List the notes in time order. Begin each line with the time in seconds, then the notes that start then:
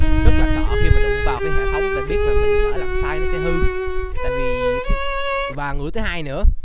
0.00 D#4
0.67 G#4
1.38 G4
2.08 G#4
2.74 F#4
4.16 B4
4.83 C#5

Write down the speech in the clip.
rất là sợ khi mà đụng vào cái hệ thống và biết là mình lỡ làm sai nó sẽ hư. Tại vì và người thứ hai nữa